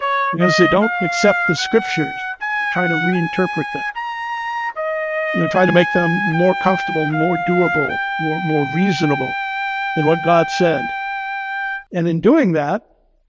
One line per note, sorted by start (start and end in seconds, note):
0.00 0.38 C#5
0.39 0.79 D#5
0.81 1.57 F5
1.57 2.36 F#5
2.40 2.75 G#5
2.75 3.13 F#5
3.13 3.92 G#5
3.94 4.73 A#5
4.75 5.54 D#5
5.54 6.32 G#5
6.32 7.11 G5
7.12 7.89 F5
7.89 11.83 G5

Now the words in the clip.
because they don't accept the scriptures. They try to reinterpret them. Know, try to make them more comfortable, more doable, more, more reasonable than what God said. And in doing that,